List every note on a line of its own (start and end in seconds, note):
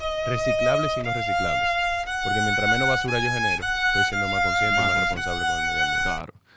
0.00 1.03 D#5
1.04 2.05 F5
2.05 3.07 F#5
3.07 3.59 G#5
3.62 4.12 F#5
4.12 5.15 F5
5.16 6.20 F#5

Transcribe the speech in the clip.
reciclables y no reciclables. Porque mientras menos basura yo genere, estoy siendo más consciente y más responsable con el medio ambiente. Claro.